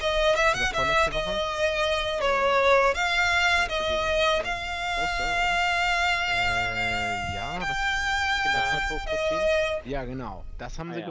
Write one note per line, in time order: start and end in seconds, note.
0.00 0.35 D#5
0.35 0.54 E5
0.54 0.72 F#5
0.73 1.10 E5
1.11 2.21 D#5
2.21 2.94 C#5
2.94 3.68 F5
3.68 4.42 D#5
4.44 7.59 F5
7.61 9.06 G5
9.06 9.80 D#5